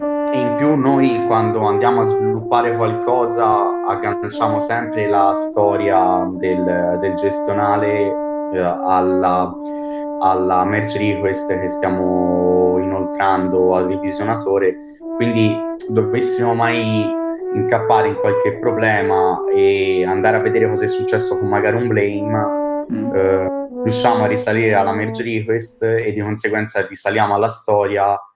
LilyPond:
\new Staff \with { instrumentName = "horn" } { \time 4/4 \tempo 4 = 76 d'4 f'4 g'4 f'4~ | f'4. d'8 dis'4 e'4 | d'2. cis'4 | d'1~ |
d'2. e'4 | fis'4 e'4 fis'8 a'8 b'8 e'8 | a'8 g'8 fis'2. | d'4 cis'4 b4 a4 | }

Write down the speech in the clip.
e, in più noi quando andiamo a sviluppare qualcosa agganciamo sempre la storia del, del gestionale eh, alla, alla merge request che stiamo inoltrando al revisionatore. Quindi dovessimo mai incappare in qualche problema e andare a vedere cosa è successo con magari un blame, mm. eh, riusciamo a risalire alla merge request e di conseguenza risaliamo alla storia